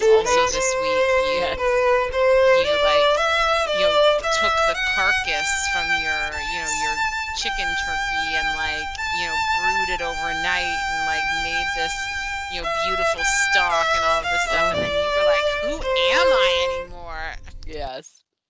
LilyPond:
\new Staff \with { instrumentName = "violin" } { \time 4/4 \tempo 4 = 114 a'8 b'8 c''2 b'4 | c''4 d''4 e''4 d''4 | e''4 fis''4 g''2 | a''2 g''2~ |
g''4 a''2 g''4~ | g''1 | e''4 g''4 e''4 f''8 e''8 | d''2 c''2 | }